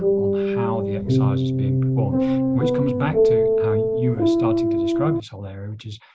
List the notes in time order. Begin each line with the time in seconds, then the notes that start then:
0.00 G3
1.08 C3
2.11 C4
2.59 B3
3.13 A3
4.19 E4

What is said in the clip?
on how the exercise is being performed, which comes back to how you were starting to describe this whole area, which is,